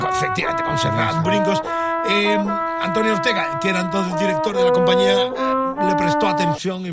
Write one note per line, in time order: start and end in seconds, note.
0.00 0.40 F#4
0.44 1.23 E4
1.23 1.65 D#4
1.65 2.24 E4
2.24 2.44 D#4
2.47 4.10 E4
4.10 4.51 D#4
4.52 5.34 B3
5.35 5.75 C4
5.75 6.57 D4